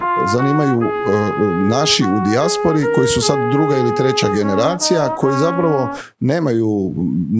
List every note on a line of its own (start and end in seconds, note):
0.00 0.38 F4
0.38 0.78 F#4
0.81 2.00 G#4
2.00 2.40 F#4
2.40 2.80 G#4
2.81 3.21 A#4
3.21 4.41 G#4
4.41 4.80 C#4
4.80 5.20 D#4
5.20 6.00 C#4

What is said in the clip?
zanimaju e, naši u dijaspori koji su sad druga ili treća generacija koji zapravo nemaju